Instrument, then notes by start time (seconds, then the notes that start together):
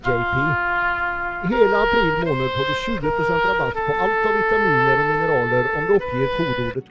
oboe
0.03 F4
1.50 A#4
2.25 C5
3.02 A#4
3.75 A4
5.99 B4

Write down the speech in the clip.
JP, i hele april måned får du 20% rabatt på alt av vitaminer og mineraler om du oppgir kodeordet